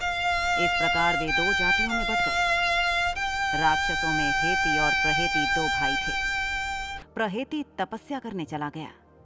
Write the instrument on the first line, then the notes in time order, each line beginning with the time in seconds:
violin
0.00 F5
1.26 G5
1.89 F5
3.15 G5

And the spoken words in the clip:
इस प्रकार वे दो जातियों में बट गए। राक्षसों में हेती और प्रहेती दो भाई थे। प्रहेती तपस्या करने चला गया।